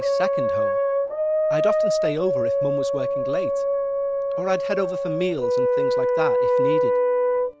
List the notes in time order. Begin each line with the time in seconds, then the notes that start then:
0.00 C#5
1.10 D#5
2.17 C#5
5.38 B4